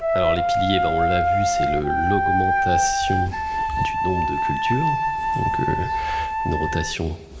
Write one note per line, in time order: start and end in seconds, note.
0.00 0.35 E5
0.35 1.82 F5
1.82 3.28 G5
3.30 6.94 A5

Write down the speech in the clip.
Alors les piliers, bah, on l'a vu, c'est l'augmentation du nombre de cultures, donc une rotation